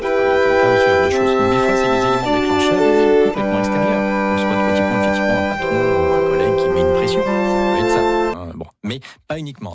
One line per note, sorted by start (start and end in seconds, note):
0.00 1.10 E4
0.00 2.22 G4
0.00 1.11 B4
0.00 1.13 G5
1.10 2.22 C4
1.10 2.22 E5
1.10 3.36 A5
2.23 3.34 D4
2.23 3.34 F#4
2.23 2.78 D5
2.78 3.33 A4
3.33 5.57 G3
3.33 5.57 D4
3.33 5.55 B4
3.33 7.25 G5
5.58 6.67 E3
5.58 7.26 G4
5.58 8.34 C5
6.67 7.23 F3
7.23 7.77 G3
7.23 8.34 F4
7.23 8.34 A5
7.77 8.33 A3